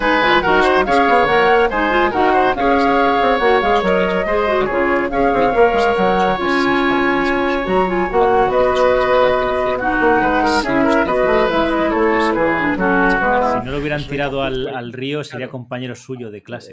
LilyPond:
<<
  \new Staff \with { instrumentName = "flute" } { \time 4/4 \tempo 4 = 141 gis''4 fis''4 f''4 fis''4 | gis''4 fis''4 f''2 | fis''8 f''8 dis''2 cis''4 | f''2 fis''4 gis''4~ |
gis''2 ais''8 gis''8 fis''4 | dis''2. fis''4~ | fis''4 e''4 dis''4 e''8 dis''8 | cis''4 b'4 a'4 b'4 | }
  \new Staff \with { instrumentName = "oboe" } { \time 4/4 b'4 ais'8 c''8 cis''2 | c''4 ais'8 c''8 cis''2~ | cis''2 c''4 gis'4 | cis''1~ |
cis''1 | b'2. fis'4 | b'8 ais'8 gis'8 ais'8 b'2 | a'4 gis'4 fis'4. e'8 | }
  \new Staff \with { instrumentName = "clarinet" } { \time 4/4 dis'8 f'8 fis'4 gis'4 ais'4 | dis'8 f'8 fis'4 gis'2 | fis'8 gis'8 ais'4 gis'8 fis'8 f'4 | gis'4 ais'2 f'4~ |
f'2 fis'8 f'8 fis'4~ | fis'2. dis'4~ | dis'4 e'4 fis'4 e'4~ | e'4. d'8 cis'4 b4 | }
  \new Staff \with { instrumentName = "bassoon" } { \time 4/4 gis4 dis'4 cis'8 b8 ais4 | gis4 dis'4 cis'4. c'8 | ais8 gis8 fis4 gis4 cis4 | cis'8 c'8 ais8 gis8 fis4 cis'4~ |
cis'2 fis4 ais4 | b2.~ b8 ais8 | gis4 cis'4 b8 a8 gis4 | a4 e4 fis4 gis4 | }
>>